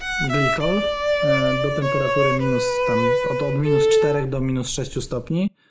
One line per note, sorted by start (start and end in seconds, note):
0.00 0.29 F#5
0.29 0.59 E5
0.60 1.81 D5
1.81 2.39 C#5
2.39 3.60 B4
3.63 4.24 A4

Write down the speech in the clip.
glikol do temperatury minus tam od, od minus 4 do minus 6 stopni